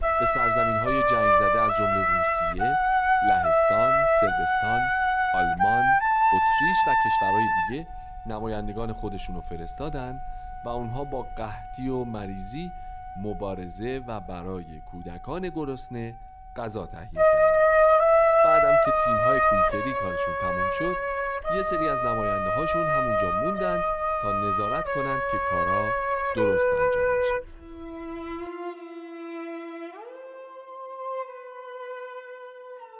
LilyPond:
\new Staff \with { instrumentName = "flute" } { \time 4/4 \tempo 4 = 70 e''4 d''4 e''4 fis''4 | e''4 fis''4. g''8 a''4~ | a''4 fis''2.~ | fis''1~ |
fis''1 | dis''4 e''4 dis''4 cis''4~ | cis''4 dis''2.~ | dis''4 cis''4.~ cis''16 b'4~ b'16 | }